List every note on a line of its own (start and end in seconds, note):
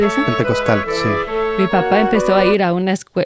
0.00 0.39 A3
0.00 0.42 A4
0.00 0.43 C#5
0.00 1.69 E5
0.43 0.85 G#3
0.43 0.84 B4
0.43 0.64 B4
0.64 0.85 C#5
0.84 1.26 E3
0.84 1.04 A4
0.84 1.26 D5
1.04 1.25 G#4
1.26 1.69 A3
1.26 1.70 A4
1.26 2.11 C#5
1.69 2.11 A#3
1.69 2.54 F#4
1.69 2.13 F#5
2.12 2.54 B3
2.12 2.54 B4
2.12 2.54 D5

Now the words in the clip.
dicen? Pentecostal, sí. Mi papá empezó a ir a una,